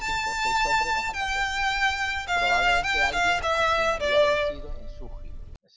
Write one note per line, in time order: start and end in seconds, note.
0.00 1.13 A5
1.13 2.26 G5
2.27 2.83 F5
2.83 3.11 G5
3.12 3.40 F5
3.42 3.99 E5
3.99 4.56 D5